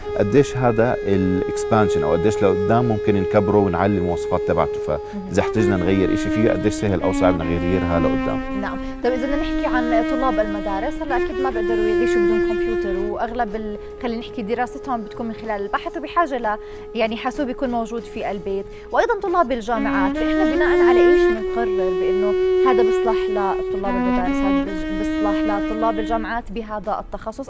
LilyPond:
\new Staff \with { instrumentName = "viola" } { \time 4/4 \tempo 4 = 73 gis'1~ | gis'2~ gis'8 g'16 f'16 dis'4~ | dis'8 cis'8 c'2 dis'4~ | dis'4. f'16 fis'16 f'2 |
gis'1~ | gis'1 | cis'8 dis'8 f'4 fis'2~ | fis'4 b8 cis'8 dis'2 | }